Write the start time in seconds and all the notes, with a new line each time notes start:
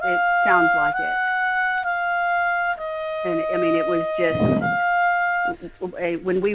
0.00 F5
0.92 F#5
1.84 F5
2.77 D#5
4.60 F5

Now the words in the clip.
it sounds like it. And I mean, it was just when we